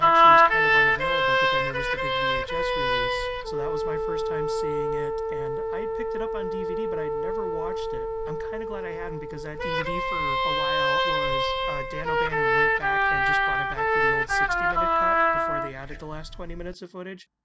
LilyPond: \new Staff \with { instrumentName = "oboe" } { \time 4/4 \tempo 4 = 122 e'4 a'4 c''4. b'8 | c''4 b'2 a'4~ | a'1~ | a'1~ |
a'2.~ a'8 b'8 | c''1~ | c''8 ais'8 a'4 g'2 | a'4 g'8 f'8 e'2 | }